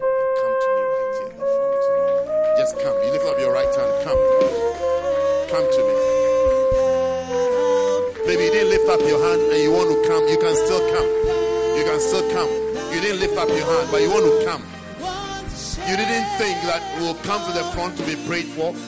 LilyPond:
\new Staff \with { instrumentName = "horn" } { \time 4/4 \tempo 4 = 132 c''2. cis''4~ | cis''4 dis''4 cis''2~ | cis''4 c''4 ais'8 c''8 cis''4 | c''1 |
b'2 a'2~ | a'1~ | a'1~ | a'4 gis'8 a'8 b'8 gis'8 a'4 | }